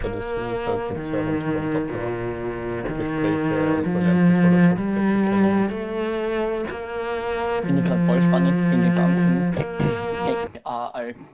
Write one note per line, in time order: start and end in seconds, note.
0.01 0.95 A#3
0.95 1.88 D#3
1.88 2.84 A#2
2.88 3.84 D#3
3.84 4.76 F3
4.76 5.69 G3
5.69 6.64 A3
6.70 7.62 A#3
7.62 9.53 F3
9.54 10.47 A#3